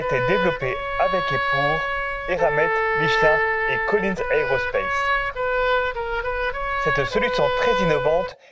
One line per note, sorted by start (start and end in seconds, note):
0.00 0.59 B4
0.60 2.37 C#5
2.37 4.15 A4
4.17 4.72 B4
4.72 5.32 C#5
5.35 5.94 B4
5.95 6.23 A#4
6.23 6.52 B4
6.52 7.10 C#5
7.10 8.29 B4